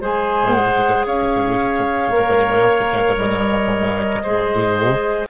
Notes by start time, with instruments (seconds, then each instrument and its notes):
0.00 bassoon G#3, clarinet G#4, oboe C5, flute G#5
0.52 flute F#5
1.05 bassoon C#4, oboe C#5, flute F5
2.10 bassoon A#3, clarinet A#4
3.17 bassoon G3, flute D#5
4.22 bassoon G#3, clarinet G#4, oboe C5